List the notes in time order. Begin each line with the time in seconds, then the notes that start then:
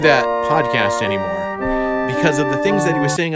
0.00 A#3 F4 D5 A#5
1.03 G3 G4
1.59 C4 D#5 A5
2.12 D4 D5
2.64 D3 F#4
2.90 C5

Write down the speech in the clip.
that podcast anymore because of the things that he was saying